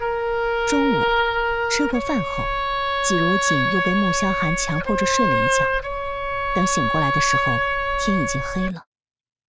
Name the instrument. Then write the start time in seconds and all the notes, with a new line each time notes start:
oboe
0.00 A#4
1.93 C#5
4.85 C5
5.82 C#5